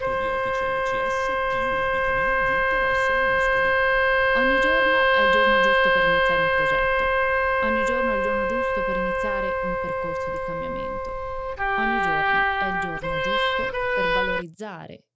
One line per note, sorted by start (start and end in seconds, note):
0.00 11.57 C5
11.57 13.01 G4
13.02 13.73 C5
13.73 14.42 B4